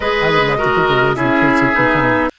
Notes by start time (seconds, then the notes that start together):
0.00 G#3 G#4 B4 D#5
0.58 F#4 A#4
1.15 C#4 E4 G#4 E5
1.73 B3 D#4